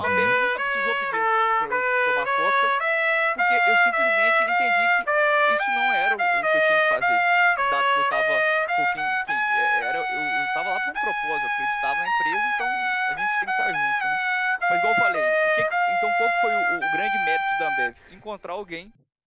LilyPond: \new Staff \with { instrumentName = "trumpet" } { \time 4/4 \tempo 4 = 107 b'4 cis''4 a'4 b'4 | cis''4 e''4 f''4 e''4 | f''4 d''4 g''4 f''8 dis''8~ | dis''8 f''4 cis''4 dis''4 f''8 |
fis''8 gis''4 fis''2 gis''8~ | gis''4. ais''8 gis''8 fis''4 gis''8 | fis''8 gis''8 fis''4 f''4 dis''4 | f''2 g''2 | }